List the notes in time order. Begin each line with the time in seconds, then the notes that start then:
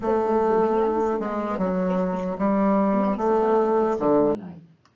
0.01 A3
1.19 G#3
1.58 F#3
2.38 G3
3.17 A3
3.99 D3